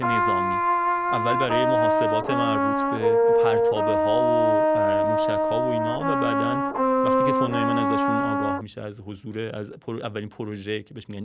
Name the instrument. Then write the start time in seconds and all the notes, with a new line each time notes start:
trombone
0.01 F4
1.49 D#4
2.27 C#4
3.00 A#3
3.74 D#4
5.99 C#4
6.76 C4
7.49 C#4